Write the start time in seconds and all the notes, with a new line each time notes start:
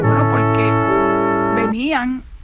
0.00 A2 C#4 E4 A4
0.86 G3